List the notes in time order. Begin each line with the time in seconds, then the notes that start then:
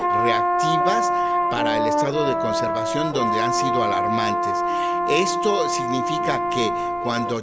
0.00 F4
1.56 D4
2.09 E4
3.16 F4